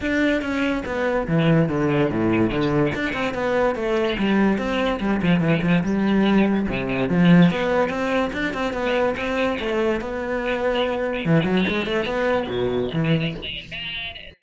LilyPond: \new Staff \with { instrumentName = "cello" } { \time 4/4 \tempo 4 = 144 d'4 cis'4 b4 e4 | d4 a,4 d4 d'8 c'8 | b4 a4 g4 c'4 | g8 f8 e8 f8 g2 |
c4 f4 b4 c'4 | d'8 c'8 b4 c'4 a4 | b2. e8 fis8 | gis8 a8 b4 b,4 e4 | }